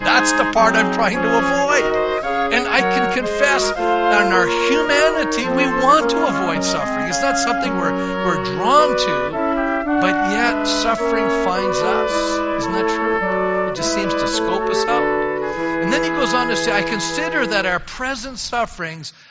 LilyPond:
<<
  \new Staff \with { instrumentName = "flute" } { \time 4/4 \tempo 4 = 108 c''4 gis'4 cis''4 dis''4 | f''8 fis''16 gis''16 fis''8. dis''4 f''4 cis''16~ | cis''8. dis''8 cis''8 c''4 cis''4 dis''16~ | dis''8. f''4 cis''2 d''16~ |
d''8. e''4 fis''4 e''4~ e''16~ | e''8. d''2 cis''4 d''16~ | d''8. e''8 d''8 cis''4 b'4~ b'16~ | b'1 | }
  \new Staff \with { instrumentName = "oboe" } { \time 4/4 gis'4 dis'4 gis'4 ais'8 c''8 | cis''8 dis''16 cis''4 c''8. ais'16 c''4 ais'16~ | ais'4.~ ais'16 a'4 f'4 ais'16~ | ais'16 gis'4. ais'2 b'16~ |
b'8. a'8 g'8 fis'4 b'4 cis''16~ | cis''8. b'2 a'4~ a'16~ | a'8. b'4. a'4. gis'16~ | gis'1 | }
  \new Staff \with { instrumentName = "clarinet" } { \time 4/4 dis'4 c'4 cis'4 fis'4 | gis'4 ais'8. gis'8 fis'8 f'4~ f'16~ | f'8. fis'8 dis'8 c'8 cis'16 dis'16 cis'4~ cis'16~ | cis'16 c'8 cis'2 fis'4~ fis'16~ |
fis'8. e'4 d'2 cis'16~ | cis'8. fis'4 e'2 fis'16~ | fis'8. e'4. fis'16 g'16 fis'4~ fis'16 | e'1 | }
  \new Staff \with { instrumentName = "bassoon" } { \time 4/4 gis4 fis4 f4 dis4 | cis4 fis8. gis4 a4 ais16~ | ais8. dis4 f4 ais8 gis8 fis16~ | fis16 gis8 cis4 fis2 b16~ |
b8. cis'4 d'4 gis4 ais16~ | ais8. b8 a8 gis4 a4 fis16~ | fis8. gis4 a4 d4~ d16 | e1 | }
>>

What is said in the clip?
That's the part I'm trying to avoid. And I can confess, in our humanity, we want to avoid suffering. It's not something we're, we're drawn to, but yet suffering finds us. Isn't that true? It just seems to scope us out. And then he goes on to say, I consider that our present sufferings